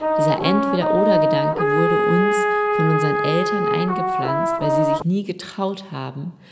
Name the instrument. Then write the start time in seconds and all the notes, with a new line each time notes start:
trombone
0.00 D#4
0.42 C#4
0.79 D#4
1.58 G#4
3.87 F#4
4.24 E4
4.61 D#4